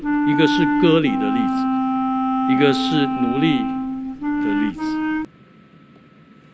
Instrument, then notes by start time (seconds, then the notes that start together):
clarinet
0.00 D4
1.00 C4
4.19 D4
4.74 D#4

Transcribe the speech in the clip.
一个是割礼的例子，一个是奴隶的例子。